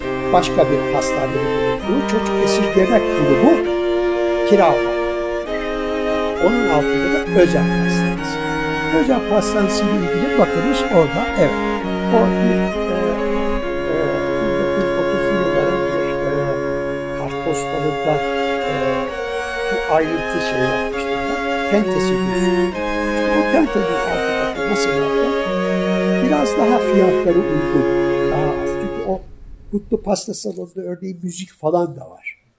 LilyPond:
<<
  \new Staff \with { instrumentName = "violin" } { \time 4/4 \tempo 4 = 66 c''2 dis''2 | d''2 dis''4 f''8 fis''8 | gis''4 fis''4 dis''4 f''4~ | f''4 dis''4. cis''4.~ |
cis''2. f''4~ | f''4 fis''4 gis''4 f''4 | ais''4 gis''4 fis''4 f''8 dis''8~ | dis''2 cis''2 | }
  \new Staff \with { instrumentName = "violin" } { \time 4/4 g'4. a'8 ais'4 c''4 | ais'2 gis'2~ | gis'4 ais'4 gis'2 | ais'2 gis'4 f'4~ |
f'2. cis''4~ | cis''2 dis''4 cis''4~ | cis''4 c''4 cis''8 dis''8 cis''4~ | cis''4 c''4 gis'2 | }
  \new Staff \with { instrumentName = "viola" } { \time 4/4 dis'2 g'4 f'4~ | f'2 dis'4 cis'4~ | cis'2 c'4 cis'4~ | cis'2 c'4 gis4~ |
gis2. gis'4~ | gis'4 ais'4 gis'2 | fis'8 f'8 dis'4 ais'4 gis'4 | ais'4 gis'8 fis'8 f'2 | }
  \new Staff \with { instrumentName = "cello" } { \time 4/4 c4 c'4 g4 a4 | ais2 c'4 cis'4 | f4 dis4 gis4 cis'8 c'8 | ais8 gis8 fis4 gis4 cis4~ |
cis1 | cis'8 c'8 ais4 c'4 cis'4 | fis4 gis4 ais8 c'8 cis'4 | fis4 gis4 cis2 | }
>>